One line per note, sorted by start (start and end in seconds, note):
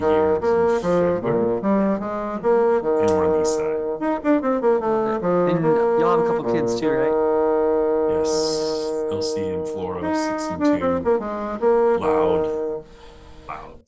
0.00 0.40 D#3
0.40 0.80 A#3
0.82 1.21 F3
1.21 1.61 A#2
1.62 1.99 G3
1.99 2.39 G#3
2.42 2.81 A#3
2.81 3.99 D#3
3.99 4.19 D#4
4.23 4.41 D4
4.41 4.61 C4
4.61 4.80 A#3
4.80 5.20 A3
5.21 5.61 F3
5.61 6.41 A#3
6.42 6.80 A#2
6.80 10.00 D#3
10.00 10.58 D#4
10.58 10.78 D4
10.80 11.00 C4
11.04 11.19 A#3
11.19 11.59 G#3
11.59 11.99 A#3
12.00 12.80 D#3